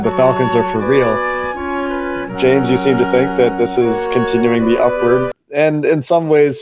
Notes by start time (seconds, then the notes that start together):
0.00 F#3 F#4 C#5 A5
0.78 B3 D5 G#5
1.53 C#4 F4 C#5
1.89 B4
2.28 F#3 C#4 A#4 F#5
3.80 A#3 F#4 C#5
4.58 B3 B4 D5
4.94 G4